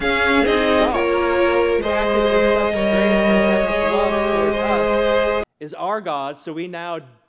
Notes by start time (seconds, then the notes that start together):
0.00 C#4 G#4 F5
0.45 C4 D#4 D#5
0.89 A#3 F4 A#4 C#5
1.81 G#3 G#4 C5 D#5
2.73 G3 A#4 C#5
3.62 G#3 G#4
4.09 G4
4.52 G#4 C5